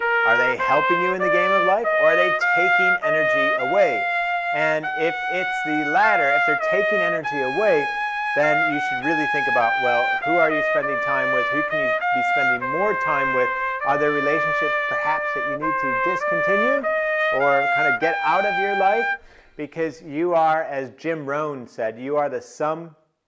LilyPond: \new Staff \with { instrumentName = "trumpet" } { \time 4/4 \tempo 4 = 100 ais'4 c''4 d''4 dis''4 | f''4 dis''4 f''2 | fis''2 f''4 dis''4 | gis''2 f''8 fis''8 gis''4 |
g''4 f''8 dis''8 d''4. dis''8 | f''4 c''2 d''4~ | d''2 c''4 d''4 | dis''4 f''4 g''2 | }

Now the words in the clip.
Are they helping you in the game of life? Or are they taking energy away? And if it's the latter, if they're taking energy away, then you should really think about well, who are you spending time with? Who can you be spending more time with? Are there relationships perhaps that you need to discontinue or kind of get out of your life? Because you are, as Jim Rohn said, you are the sum